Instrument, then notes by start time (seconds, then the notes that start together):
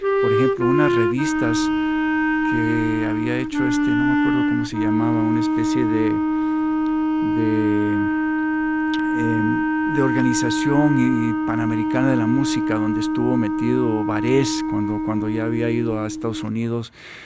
clarinet
0.00 G4
0.57 F4
1.14 D#4
3.50 D4
4.69 D#4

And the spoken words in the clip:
por ejemplo, unas revistas que había hecho este, no me acuerdo cómo se llamaba, una especie de, de Em, organización y panamericana de la música, donde estuvo metido Varés cuando, cuando ya había ido a Estados Unidos,